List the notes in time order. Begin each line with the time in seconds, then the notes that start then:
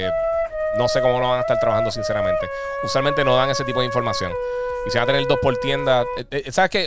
0.00 E5
0.49 D#5
1.43 E5
1.94 D#5
2.40 C#5
4.29 B4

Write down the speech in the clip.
No sé cómo lo van a estar trabajando, sinceramente. Usualmente no dan ese tipo de información. Y si van a tener dos por tienda. Eh, eh, ¿Sabes qué?